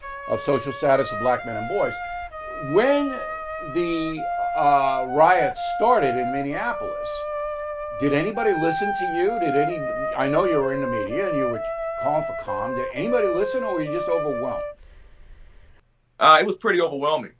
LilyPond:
\new Staff \with { instrumentName = "flute" } { \time 4/4 \tempo 4 = 130 cis''2 dis''4 f''4~ | f''4 dis''2.~ | dis''4 f''2 fis''4 | f''2 d''2~ |
d''2 g''2 | f''4 dis''4 d''4 c''4 | d''4 e''2 c''4 | d''4 c''4 d''2 | }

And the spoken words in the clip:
of Social Status of Black Men and Boys. When the uh, riots started in Minneapolis, did anybody listen to you? Did any? I know you were in the media and you were calling for calm. Did anybody listen, or were you just overwhelmed? Uh, it was pretty overwhelming.